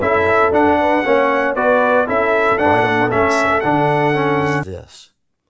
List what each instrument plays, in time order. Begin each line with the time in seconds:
0.00 tuba C#4, trombone E4, horn A4, trumpet E5
0.51 tuba D4, trombone D4, trumpet F#5
0.80 horn B4
1.04 tuba A#3, trombone C#4, horn C#5
1.55 tuba B3, trombone F#4, horn B4, trumpet D5
2.06 tuba C#4, trombone E4, horn A4, trumpet E5
2.57 tuba D4, trombone D4, trumpet F#5
3.10 tuba A3, trombone C#4, trumpet E5
3.60 tuba D3, trombone D4, trumpet F#5
4.14 trombone C#4